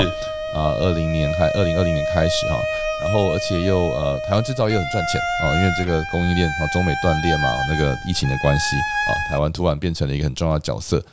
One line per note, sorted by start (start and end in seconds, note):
0.00 4.68 D#5
4.68 5.86 F5
5.87 8.22 G5
8.22 9.40 G#5